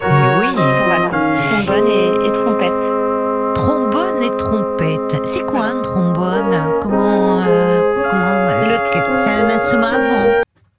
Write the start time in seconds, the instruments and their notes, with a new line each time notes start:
0.00 tuba F#3, trombone F#4, horn A#4, trumpet C#5
0.54 trombone C4, horn G#4, trumpet D#5
0.84 tuba F3
1.10 tuba D#3, trombone C#4, trumpet F5
1.37 tuba C#3
1.64 tuba G#3, trombone C4, trumpet D#5
6.31 tuba A#3, trombone C#4, horn A#4
6.89 tuba C4, trombone D#4, horn G#4
7.41 tuba G#3, trombone G#4, horn C5
7.95 tuba C#4, horn C#5
8.03 trumpet F5
9.07 tuba C4
9.38 tuba A#3
9.63 tuba C#4
9.90 tuba C4, trombone A#4, trumpet G5
10.21 tuba A#3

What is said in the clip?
et oui. Voilà, trombone et, et trompette. Trombone et trompette. C'est quoi un trombone? Comment euh, Comment c'est- un instrument avant?